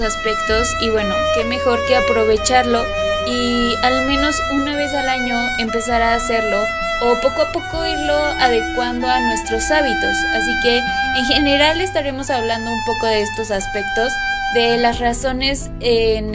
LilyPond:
\new Staff \with { instrumentName = "violin" } { \time 4/4 \tempo 4 = 127 e''2 dis''4 cis''4~ | cis''4 dis''2 e''4~ | e''2 fis''2 | e''1 |
fis''2. a''4 | g''1~ | g''2 a''2~ | a''8. g''2.~ g''16 | }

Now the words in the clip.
aspectos y bueno, qué mejor que aprovecharlo y al menos una vez al año empezar a hacerlo o poco a poco irlo adecuando a nuestros hábitos. Así que en general estaremos hablando un poco de estos aspectos, de las razones en